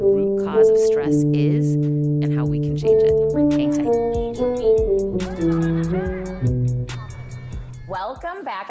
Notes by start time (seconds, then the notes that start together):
0.00 G3
0.53 A3
1.03 D3
2.83 A3
3.33 D4
3.84 A#3
4.38 B3
4.61 A3
4.86 G3
5.12 F#3
5.38 E3
5.90 F#3
6.41 B2